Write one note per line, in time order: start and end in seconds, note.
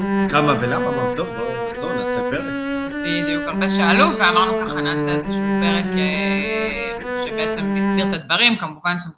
0.00 0.29 G3
0.31 0.60 A3
0.60 1.17 B3
1.17 1.75 A#3
1.75 2.33 B3
2.35 2.91 C#4
2.91 3.49 D4
3.51 4.09 G3
4.09 4.67 A3
4.67 5.24 D3
5.24 5.83 G3
5.83 6.12 F#3
6.15 6.42 G3
6.42 6.71 A3
6.71 7.01 A#3
7.02 7.29 B3
7.29 7.58 A3
7.58 8.16 G3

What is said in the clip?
כמה ולמה, אמרנו, טוב, בואו נעצור, נעשה פרק. בדיוק, הרבה שאלו, ואמרנו ככה נעשה איזשהו פרק אה, שבעצם יסביר את הדברים, כמובן